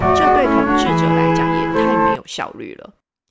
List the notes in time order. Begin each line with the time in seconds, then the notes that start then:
0.00 F#3 A3 F#4 D5
0.22 G#3 B3
0.42 A3 C#4 E4 C#5
0.64 D4 F#4
0.84 E3 E4 G#4 B4
1.73 A3 A4 C5